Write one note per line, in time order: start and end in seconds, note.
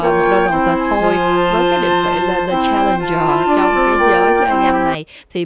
0.00 0.50 A#3
0.00 0.48 F4
0.00 0.50 C#5
0.00 0.76 G5
0.48 0.99 C4
0.48 0.97 E4
0.48 3.47 C5
0.79 1.36 G#5
0.99 2.48 F3
0.99 2.48 F4
1.36 2.48 A5
2.49 2.98 C4
2.49 2.96 E4
2.49 2.99 G5
2.96 4.45 F4
2.96 3.23 F4
2.96 3.97 A5
3.26 3.46 E4
3.46 3.71 D4
3.46 4.47 D5
3.74 3.98 C4
3.97 4.48 A#3
3.97 4.95 G5
4.46 4.95 C4
4.46 4.95 E4
4.46 4.72 C5
4.72 4.95 G4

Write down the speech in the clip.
McDonald's mà thôi với cái định vị là the challenger trong cái giới thức ăn nhanh này, thì